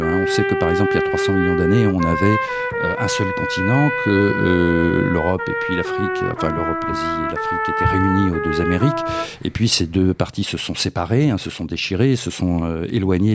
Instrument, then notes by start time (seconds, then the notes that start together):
trumpet
0.00 G4
1.98 C5
2.47 B4
2.72 A#4
2.96 B4
5.38 A#4
5.84 F#4
6.37 E4
7.34 A4
8.32 G#4
8.80 E4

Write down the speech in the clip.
Hein. On sait que par exemple il y a 300 millions d'années, on avait un seul continent, que l'Europe et puis l'Afrique, enfin l'Europe, l'Asie et l'Afrique étaient réunis aux deux Amériques, et puis ces deux parties se sont séparées, hein, se sont déchirées, se sont éloignées